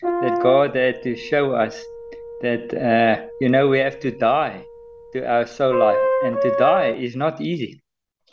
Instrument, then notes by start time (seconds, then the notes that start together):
horn
0.02 F4
0.64 A#4
5.69 C5
6.32 C#5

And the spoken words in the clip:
that God had to show us that, uh, you know, we have to die to our soul life. And to die is not easy.